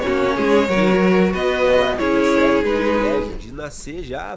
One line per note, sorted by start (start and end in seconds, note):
0.00 0.66 C#4
0.00 0.35 F#4
0.00 1.30 C#5
0.07 0.37 A#3
0.35 0.68 G#3
0.35 0.68 G#4
0.68 1.33 F#3
0.68 1.98 F#4
0.68 1.32 A#4
1.32 1.99 B3
1.32 1.97 B4
1.32 1.98 D#5
1.98 2.63 C#4
1.98 2.63 E4
1.98 3.30 G#4
1.98 2.63 C#5
2.63 3.28 G#3
2.63 3.29 D#4
2.63 3.29 B4